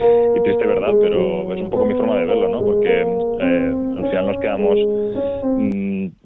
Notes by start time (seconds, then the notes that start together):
0.00 A#3
0.86 G#3
1.14 F#3
1.74 B3
2.28 A#3
2.59 G#3
2.85 A#3
3.41 C4
4.00 C#4
4.57 G#3
5.15 C#4
5.41 C4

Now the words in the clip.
triste verdad, pero es un poco mi forma de verlo, ¿no? Porque eh, al final nos quedamos Mm,